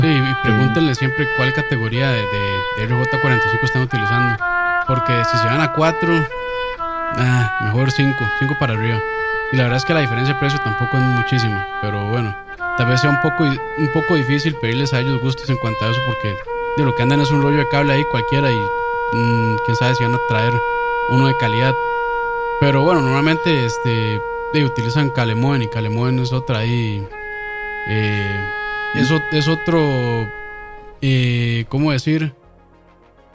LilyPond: \new Staff \with { instrumentName = "oboe" } { \time 4/4 \tempo 4 = 62 g'4 a'4 b'4 a'4 | g'8 f'8 e'4 a'8 b'8 e'8 fis'8 | gis'4 a'4 g'2~ | g'4 f'4 a'4 ais'4 |
c''4 ais'2.~ | ais'1~ | ais'1 | gis'1 | }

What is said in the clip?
Sí, y pregúntenle siempre cuál categoría de, de, de RJ45 están utilizando. Porque si se van a 4, ah, mejor 5, 5 para arriba. Y la verdad es que la diferencia de precio tampoco es muchísima. Pero bueno, tal vez sea un poco, un poco difícil pedirles a ellos gustos en cuanto a eso. Porque de lo que andan es un rollo de cable ahí cualquiera. Y mm, quién sabe si van a traer uno de calidad. Pero bueno, normalmente este, de, utilizan Calemoen y Calemoen es otra ahí. Eh, es, otro. Eh, ¿Cómo decir?